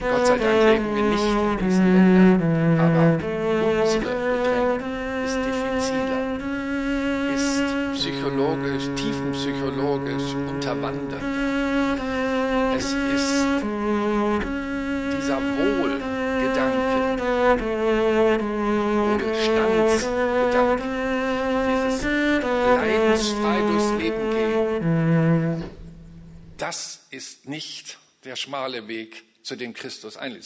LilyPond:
\new Staff \with { instrumentName = "cello" } { \time 4/4 \tempo 4 = 75 b8 a8 gis4 fis4 e4 | a4 b4 c'2 | cis'2 cis2~ | cis2 cis'4 c'4 |
cis'4 gis4 cis'2 | c'4. b8 a4 gis4 | a4 b4 c'4. d'8 | b8 a8 gis4 a4 e4 | }